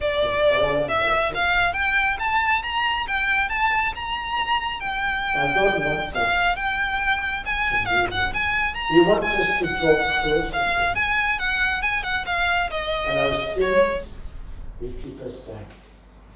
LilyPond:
\new Staff \with { instrumentName = "violin" } { \time 4/4 \tempo 4 = 137 d''2 e''4 f''4 | g''4 a''4 ais''4 g''4 | a''4 ais''2 g''4~ | g''2 f''4 g''4~ |
g''4 gis''4 f''8 fis''8 gis''4 | ais''4 gis''4 fis''2 | f''4 gis''4 fis''4 gis''8 fis''8 | f''4 dis''2 cis''4 | }